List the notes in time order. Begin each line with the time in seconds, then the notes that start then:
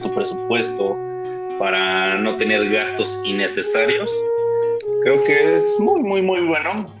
0.00 F#4
3.62 G#4
4.03 A#4
4.82 G#4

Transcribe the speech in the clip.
tu presupuesto, para no tener gastos innecesarios. Creo que es muy, muy, muy bueno.